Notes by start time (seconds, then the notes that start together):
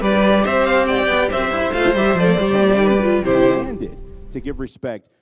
0.00 G3 G4 B4 D5
0.43 C4 C5 E5
0.65 F5
0.86 D5 G5
1.07 B3
1.30 C4 C5 E5
1.51 E4
1.72 A3 F4 F5
1.95 G3 G4 E5
2.14 F3 A4 D5
2.38 G3 G4
2.83 B4
3.03 F4
3.21 C3 E4 G4 C5